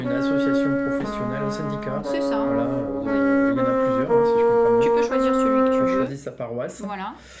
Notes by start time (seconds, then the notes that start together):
0.03 C#4
1.02 G#3
2.02 C#3
3.04 C#4
3.55 C4
4.08 A#3
5.08 C4